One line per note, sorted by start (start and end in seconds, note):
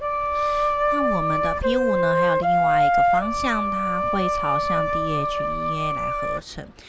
0.00 1.60 D5
1.62 2.42 C5
2.42 3.20 F5
3.20 6.40 D5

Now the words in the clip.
那我们的 P 五呢，还有另外一个方向，它会朝向 DHEA 来合成。